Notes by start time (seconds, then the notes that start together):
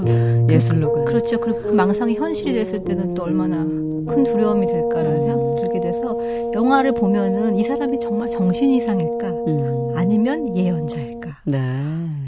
0.02 A#2
0.81 A#3
1.62 G#3
2.43 F#3
2.85 F3
3.24 D#3
4.07 A#3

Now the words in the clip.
음. 예술로가. 그렇죠. 그리고 그 망상이 현실이 됐을 때는 또 얼마나 큰 두려움이 들까라는 음. 생각 들게 돼서 영화를 보면은 이 사람이 정말 정신 이상일까 음. 아니면 예언자일까 네.